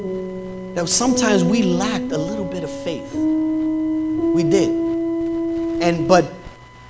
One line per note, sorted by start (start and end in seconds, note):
0.00 1.03 F#3
1.07 2.08 B3
2.08 3.11 C#4
3.13 4.16 D#4
4.18 6.22 E4